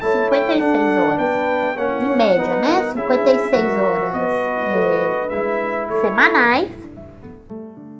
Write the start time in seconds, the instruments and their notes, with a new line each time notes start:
0.00 tuba A3, trombone E4, horn C#5, trumpet A5
0.31 trumpet G5
0.58 trombone D4, tuba D4, horn A4, trumpet F#5
1.16 tuba B3, horn B4, trumpet G5
1.75 tuba A#3, trombone C#4, horn C#5, trumpet F#5
2.36 tuba B3, trombone D#4, horn B4
2.64 horn A#4
2.94 tuba C#4, trombone E4, horn G#4, trumpet E5
3.52 tuba F#3, trombone F#4, horn A#4
4.13 tuba B3, horn B4, trumpet D#5
4.71 tuba A3
5.29 tuba G#3, trombone E4, trumpet E5
5.88 tuba A3, horn A4, trumpet C#5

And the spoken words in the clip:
56 horas, em média, né? 56 horas é, semanais.